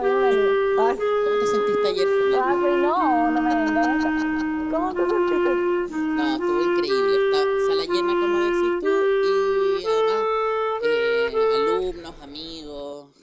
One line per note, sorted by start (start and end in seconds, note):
0.00 0.97 G4
0.97 1.94 G#4
1.94 2.43 G4
2.43 2.92 F4
2.96 4.92 D#4
4.92 5.89 F4
5.89 6.38 D#4
6.38 6.86 F4
6.86 7.85 G4
7.86 8.82 F4
8.82 9.80 G4
9.83 10.80 A4
10.80 11.29 A#4
11.32 11.81 A4